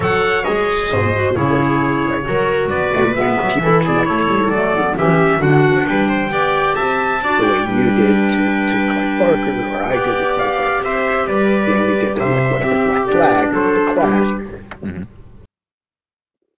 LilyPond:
<<
  \new Staff \with { instrumentName = "trumpet" } { \time 4/4 \tempo 4 = 133 fis''4 dis''2 cis''4~ | cis''2 d''4 e''4~ | e''8 d''8 cis''4 d''4 e''4 | fis''4 g''2 a''4~ |
a''8 g''2.~ g''8~ | g''2. f''4 | e''4 d''2 e''4~ | e''4 d''4 c''4 b'4 | }
  \new Staff \with { instrumentName = "viola" } { \time 4/4 cis''2 c''4 gis'4~ | gis'4 ais'4 b'2 | a'8 gis'8 a'2 g'4 | fis'4 b'8 c''8 d''4 e''4 |
d''4 b'2.~ | b'2 d''2 | c''4 b'2 c''4 | g'2 a'4 g'4 | }
  \new Staff \with { instrumentName = "clarinet" } { \time 4/4 a'4 gis'4. fis'8 e'4~ | e'4 fis'2 b4 | e'2 a8 b8 cis'4 | d'2 g'2 |
fis'4 d'2.~ | d'2 g'2~ | g'1 | c'4 d'2. | }
  \new Staff \with { instrumentName = "double bass" } { \time 4/4 fis4 gis4 gis,4 cis4~ | cis4 fis4 b8 a8 gis8 fis8 | e4 a8 g8 fis4 e4 | d4 g4 b4 c'4 |
d'4 g2.~ | g2 b2 | c'4 g2 c4 | c'4 b4 fis4 g4 | }
>>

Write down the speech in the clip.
so worth it, right? hmm and when people connect to your your work in that way the way you did to to Clive Barker or I did to Clive Barker or you know we did to like whatever Black Flag or the Clash hmm